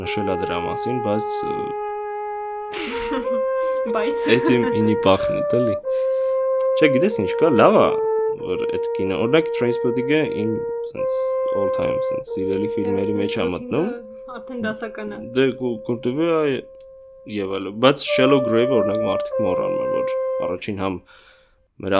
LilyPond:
\new Staff \with { instrumentName = "horn" } { \time 4/4 \tempo 4 = 93 gis'1~ | gis'8 ais'8 c''4 ais'2 | d''4 c''2 ais'4 | a'4 ais'2.~ |
ais'4 c''2 ais'4~ | ais'4 c''2.~ | c''1 | d''2 c''2 | }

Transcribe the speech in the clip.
նշել է դրա մասին, բայց բայց Էց իմ ինի պախն է տալի։ Չէ, գիտես ինչ կա, լավ է, որ այդ կինո, օրինակ Trainspotting-ը իմ sense all time sense սիրելի ֆիլմերի մեջ է մտնում։ Արդեն դասական է։ Դե կուլտիվը եւ այլ, բայց Shallow Grave օրինակ մարդիկ մոռանում են, որ առաջին համ մեր